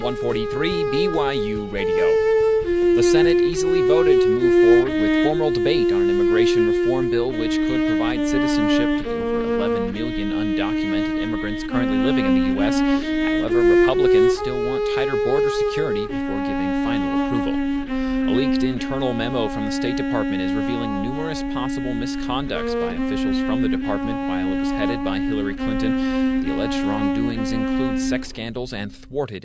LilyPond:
\new Staff \with { instrumentName = "viola" } { \time 4/4 \tempo 4 = 68 gis'2 a'4 f'4 | fis'4 f'8 dis'8 f'2~ | f'16 dis'4 d'4 ais4 dis'8.~ | dis'4~ dis'16 c'4 cis'8 dis'8 f'8 fis'16~ |
fis'16 gis'2 cis'4.~ cis'16~ | cis'16 c'4 cis'2~ cis'8.~ | cis'4. ais8 c'4 cis'4~ | cis'4 c'4 cis'4 c'4 | }